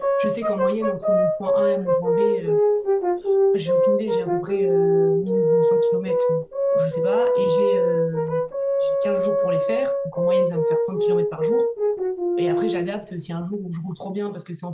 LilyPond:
\new Staff \with { instrumentName = "horn" } { \time 4/4 \tempo 4 = 148 cis''4 dis''8 c''8 cis''8 dis''4 cis''8~ | cis''8 c''8 ais'4 gis'4 g'8 f'8 | g'4 c''4 ais'8 f'8 g'4~ | g'4 ais'2 b'4 |
cis''4 b'2. | ais'8 b'8 cis''2.~ | cis''4 c''4 ais'4 gis'4 | ais'4 gis'8 fis'8 f'2 | }